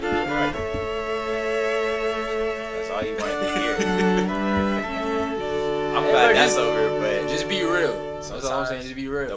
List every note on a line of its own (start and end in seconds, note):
0.00 0.25 D4
0.00 0.27 F4
0.00 0.27 A4
0.00 0.53 F5
0.25 0.52 D3
0.25 0.53 D4
0.25 0.52 B4
0.52 3.22 A3
0.52 3.75 A4
0.52 3.20 C#5
0.52 3.21 E5
3.22 3.76 D4
3.22 3.75 D5
3.22 4.27 F#5
3.75 4.30 F#3
3.75 4.85 D4
3.75 4.27 A4
4.27 4.83 G3
4.27 4.80 B4
4.27 5.35 E5
4.82 5.37 A3
4.82 5.36 C#4
4.82 8.30 A4
5.36 8.32 D3
5.36 8.31 F#4
5.36 8.33 D5